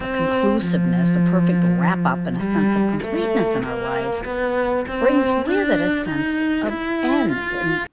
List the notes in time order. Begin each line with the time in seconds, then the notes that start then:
0.00 C4
0.61 F3
2.39 G3
3.02 A3
3.63 A#3
4.25 B3
4.87 C4
5.45 D4
6.05 D#4
6.68 E4
7.29 F4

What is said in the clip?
a conclusiveness, a perfect wrap up, and a sense of completeness in our lives brings with it a sense of end. And